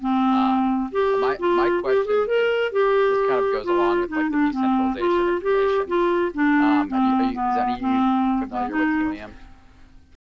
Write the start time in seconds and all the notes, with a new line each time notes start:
0.00 C4
0.91 G4
1.39 F4
1.84 G4
2.05 G#4
2.27 A#4
2.71 G4
3.63 F4
4.08 D#4
4.29 D4
4.51 C4
4.97 F4
5.41 G4
5.87 F4
6.33 D4
6.87 C4
7.32 B3
7.79 C4
8.50 B3
8.69 D#4